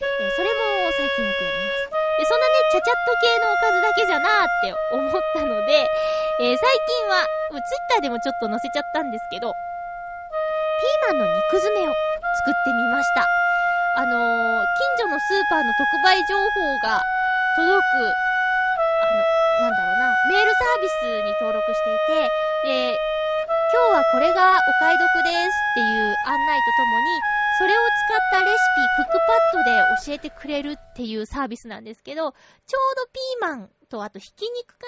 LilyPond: \new Staff \with { instrumentName = "clarinet" } { \time 4/4 \tempo 4 = 64 cis''2 dis''4 f''4~ | f''4 dis''2. | f''2. dis''4~ | dis''4 f''2. |
gis''2 fis''2 | e''4 fis''4 dis''2~ | dis''4 e''4 fis''4 gis''4 | ais''4 gis''4 fis''4 e''8 fis''8 | }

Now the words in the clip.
えー、それも最近よくやります。で、そんなね、ちゃちゃっと系のおかずだけじゃなーって思ったので、えー、最近は、ツイッターでもちょっと載せちゃったんですけど、ピーマンの肉詰めを作ってみました。あのー、近所のスーパーの特売情報が届く、あの、なんだろうな、メールサービスに登録していて、で、今日はこれがお買い得ですっていう案内とともに、それを使ったレシピ、クックパッドで教えてくれるっていうサービスなんですけど、ちょうどピーマンとあとひき肉か